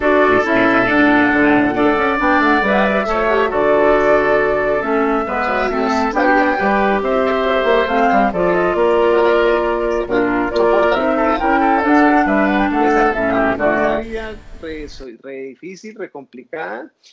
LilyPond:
<<
  \new Staff \with { instrumentName = "flute" } { \time 4/4 \tempo 4 = 137 d''4 e''4 fis''2~ | fis''4 g''8 fis''8 e''2 | d''2. e''4~ | e''2 g''2 |
e''2 f''4 d''8 dis''8 | d''2. ais'4 | d''4 e''4 g''4 fis''4 | e''8 fis''16 g''16 fis''4 e''4 d''4 | }
  \new Staff \with { instrumentName = "oboe" } { \time 4/4 a'1 | d''2. cis''4 | a'1 | b'4 a'4 g'4 b'4 |
c''2. a'4 | ais'2. f'4 | ais'4. a'8 ais'8 a'4. | b'4 a'4. g'8 fis'4 | }
  \new Staff \with { instrumentName = "clarinet" } { \time 4/4 fis'4 e'4 d'2 | a'4 d'4 b'4 a'8 g'8 | fis'2. cis'4 | b4 c'4 d'4 g'4~ |
g'2 c'4 f'4~ | f'2. d'4 | f'4 dis'4 e'4 d'4~ | d'2 cis'4 a4 | }
  \new Staff \with { instrumentName = "bassoon" } { \time 4/4 d'4 cis'4 d'4 d4 | d'8 cis'8 b8 a8 g4 a4 | d2. a4 | gis4 a4 b4 g4 |
c'4. ais8 a8 g8 f4 | ais2. ais,4 | ais4 c'4 cis'4 d'4 | g4 a4 a,4 d4 | }
>>